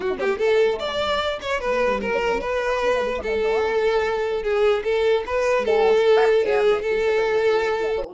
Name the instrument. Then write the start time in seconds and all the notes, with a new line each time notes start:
violin
0.00 F#4
0.19 G4
0.38 A4
0.79 D5
1.41 C#5
1.60 B4
2.01 A#4
2.40 B4
3.22 A4
4.43 G#4
4.83 A4
5.26 B4
5.65 A4
6.45 G#4
6.82 A4